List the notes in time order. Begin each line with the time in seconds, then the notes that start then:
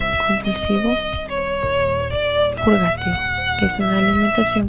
0.00 E5
0.44 D#5
1.28 C#5
2.10 D5
2.57 E5
2.97 F#5
3.79 E5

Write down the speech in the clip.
compulsivo purgativo, que es una alimentación